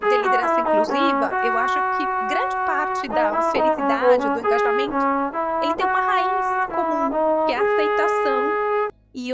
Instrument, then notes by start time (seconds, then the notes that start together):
trombone
0.02 G#4
0.23 F#4
0.43 E4
0.65 D#4
0.90 C#4
1.31 F#4
3.11 D#4
3.32 E4
3.57 D#4
3.77 C#4
4.00 B3
4.18 C#4
4.43 G#4
4.91 C#4
5.33 E4
5.80 F#4
6.69 E4
7.11 D#4
7.57 G#4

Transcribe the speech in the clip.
de liderança inclusiva, eu acho que grande parte da felicidade, do engajamento, ele tem uma raiz comum, que é a aceitação e